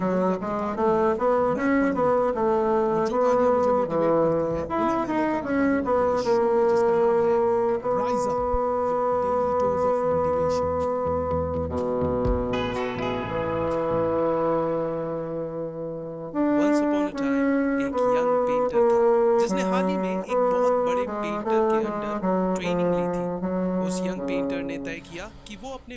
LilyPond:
\new Staff \with { instrumentName = "bassoon" } { \time 4/4 \tempo 4 = 77 fis8 gis8 a8 b8 cis'8 b8 a4 | b4 e4 e'8 dis'8 cis'8 b8 | ais2 b2~ | b2. b,4~ |
b,4 e2.~ | e4 d'4 cis'4 b4 | ais4 fis4 b4 gis8 a8 | gis8 fis8 f4 fis4 cis4 | }